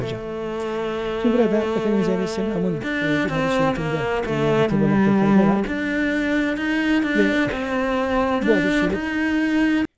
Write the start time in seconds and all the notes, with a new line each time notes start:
0.00 A3
2.82 D4
3.29 C4
3.76 A#3
4.25 A3
4.69 G3
5.67 D4
6.57 D#4
7.02 D4
7.51 C4
8.42 D4
8.93 D#4